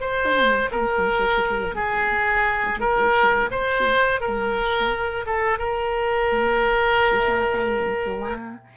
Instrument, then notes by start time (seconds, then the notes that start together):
oboe
0.00 C5
0.71 A#4
1.75 G#4
2.79 A#4
3.50 C5
4.20 A#4
5.26 A4
5.58 A#4